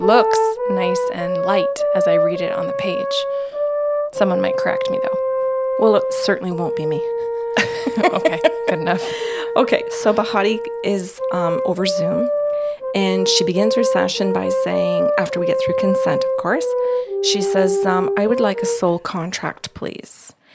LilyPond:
\new Staff \with { instrumentName = "horn" } { \time 4/4 \tempo 4 = 102 a'4 b'4 cis''4 d''4 | cis''2 d''4 c''4~ | c''2. ais'4~ | ais'1~ |
ais'2. c''4 | d''4.~ d''16 c''16 ais'4 c''4 | ais'8 c''8 d''4 c''2 | b'4 g'2 c''8 ais'8 | }